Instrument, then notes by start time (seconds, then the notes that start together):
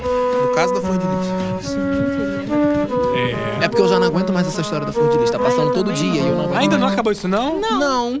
bassoon
0.00 B3
0.81 F#3
1.61 C#4
2.48 D4
2.88 B3
3.30 G#3
3.71 A#3
4.11 F#3
4.52 G#3
4.94 A#3
5.35 B3
5.75 G#3
6.17 F3
6.58 G3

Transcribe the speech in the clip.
Do caso da flor de lis. Gente, ele lembra tudo. É. É porque eu já não aguento mais essa história da Flor de Lis. Tá Ah, passando eu todo também dia não. e eu não aguento Ainda não mais. acabou isso, não? Não.